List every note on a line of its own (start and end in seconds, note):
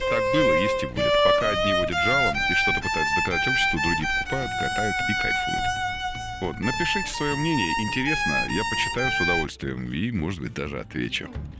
0.00 0.92 C5
0.96 1.40 D5
1.40 1.88 D#5
1.92 2.34 F5
2.34 2.81 G5
2.82 3.29 A5
3.30 3.76 G5
3.76 4.00 A5
4.02 4.25 G5
4.25 6.61 F#5
6.62 7.09 A5
7.12 8.05 A#5
8.05 8.48 G#5
8.48 8.95 A#5
8.97 9.45 G5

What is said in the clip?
Так было, есть и будет. Пока одни водят жалом и что-то пытаются доказать обществу, другие покупают, катают и кайфуют. Вот, напишите свое мнение, интересно, я почитаю с удовольствием и, может быть, даже отвечу.